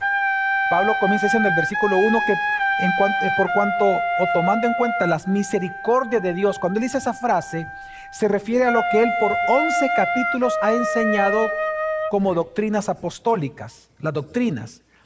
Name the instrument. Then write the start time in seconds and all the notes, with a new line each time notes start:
trumpet
0.00 G5
1.72 G#5
2.58 G5
3.46 F5
5.19 G5
8.65 F5
10.41 D#5